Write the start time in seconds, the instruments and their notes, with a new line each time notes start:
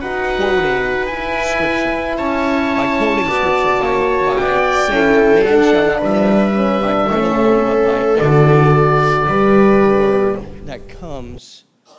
0.00 double bass D#4, horn F#4, viola B4, oboe F#5
1.06 double bass E4, horn E4, oboe G#5
2.17 double bass C#4, viola C#5, oboe A5
3.27 double bass B3, horn F#4, viola D5
3.80 double bass A#3, viola C#5
4.37 double bass B3, viola D5, oboe G5
4.88 double bass C#4, horn E4, viola A4
5.45 horn D4, double bass D4, oboe F#5
5.97 double bass G3, viola B4
6.03 oboe E5
6.54 horn C#4
6.82 horn D4
7.10 double bass A3, horn C#4, viola A4
8.19 double bass D3, horn F#4, oboe D5
9.26 double bass G3, horn G4, viola B4